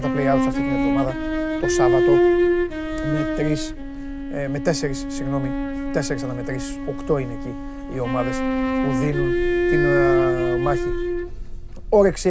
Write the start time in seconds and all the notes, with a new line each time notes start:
0.00 C4
0.53 C#4
1.08 D#4
1.62 F4
2.69 D#4
3.75 C#4
8.03 C4
9.13 F4